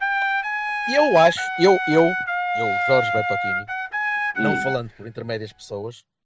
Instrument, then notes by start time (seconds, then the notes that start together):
trumpet
0.00 G5
0.43 G#5
1.36 F#5
2.26 F5
3.67 F#5
3.91 G#5
4.34 F#5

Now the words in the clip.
Eu acho, eu, eu, eu, Jorge Bertocchini, não Hum. falando por intermédias pessoas,